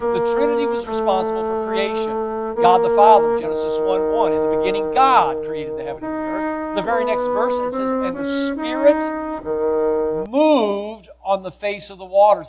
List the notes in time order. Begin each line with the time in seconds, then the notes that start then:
0.00 A#3
0.86 A3
2.55 A#3
3.40 D#3
6.00 D#4
6.88 B3
7.71 C4
8.13 C#4
8.56 D#4
9.44 D#3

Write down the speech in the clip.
The Trinity was responsible for creation. God the Father, Genesis 1 1. In the beginning, God created the heaven and the earth. The very next verse, it says, And the Spirit moved on the face of the waters.